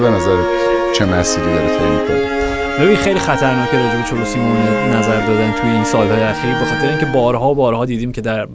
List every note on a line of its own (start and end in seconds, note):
0.00 1.05 A#3
0.00 1.04 F4
0.00 1.03 A#4
0.00 1.02 C#5
1.02 2.08 C4
1.02 2.09 D#4
1.02 3.08 G#4
1.02 2.06 D#5
2.06 3.11 C#4
2.06 3.64 C#4
2.06 3.09 F5
3.08 4.15 A#3
3.08 4.12 A#4
3.08 4.15 G5
3.64 5.18 D#4
4.15 5.19 G#3
4.15 5.17 C5
4.15 6.22 F5
5.17 6.25 A#3
5.17 6.20 D4
5.17 7.24 A#4
6.20 7.23 A#3
6.20 7.26 G5
6.26 7.30 D#3